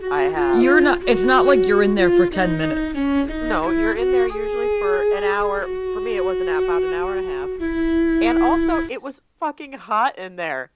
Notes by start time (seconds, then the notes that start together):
0.00 F#4
0.34 F4
1.01 F#4
1.97 F4
2.32 D#4
2.94 C#4
3.28 D#4
3.64 E4
3.96 F#4
4.29 G#4
5.63 F#4
7.59 E4